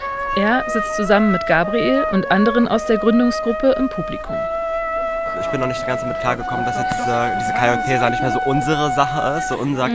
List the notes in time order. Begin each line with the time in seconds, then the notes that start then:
0.00 C#5
0.52 D#5
1.05 E5
1.61 D#5
2.12 C#5
2.68 D#5
4.25 E5
6.37 F#5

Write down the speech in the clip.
Er sitzt zusammen mit Gabriel und anderen aus der Gründungsgruppe im Publikum. Ich bin noch nicht ganz damit klargekommen, dass jetzt diese, diese KJP nicht mehr so unsere Sache ist, so unser Mhm.